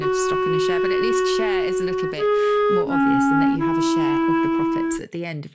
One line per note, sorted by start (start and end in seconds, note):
0.00 2.14 F#4
2.16 2.85 G#4
2.85 3.56 C#4
3.56 4.99 E4